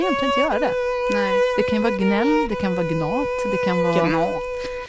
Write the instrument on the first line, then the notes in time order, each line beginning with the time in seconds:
violin
0.00 C#5
0.49 B4
1.98 A#4
2.49 B4